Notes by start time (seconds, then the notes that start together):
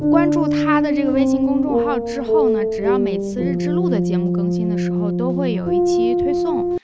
0.00 D4
1.11 C4
1.70 A#3
2.25 A3
2.80 G3
3.39 F3
5.66 F4